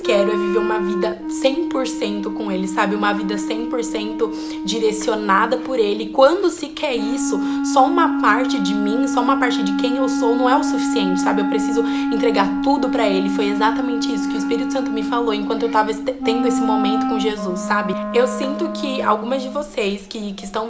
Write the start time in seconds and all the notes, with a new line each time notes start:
0.00 F4
1.15 D#4
6.92 C#4
16.18 C4
17.32 G#3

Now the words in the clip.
quero é viver uma vida 100% com ele, sabe? Uma vida 100% direcionada por ele. Quando se quer isso, só uma parte de mim, só uma parte de quem eu sou não é o suficiente, sabe? Eu preciso entregar tudo para ele. Foi exatamente isso que o Espírito Santo me falou enquanto eu tava tendo esse momento com Jesus, sabe? Eu sinto que algumas de vocês que, que estão